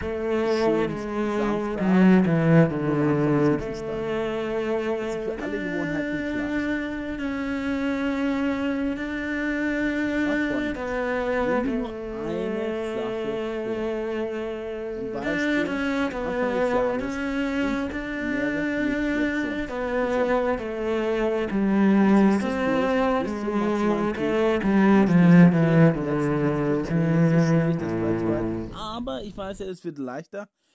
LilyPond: \new Staff \with { instrumentName = "cello" } { \time 4/4 \tempo 4 = 67 a4 gis4 fis8 e8 d4 | a2 d'2 | cis'2 d'2 | b4 a2.~ |
a4 d'8 cis'8 b4 cis'4 | d'2 b4 a4 | g4 c'4 gis4 a8 g8 | f8 e8 d4 e4 a,4 | }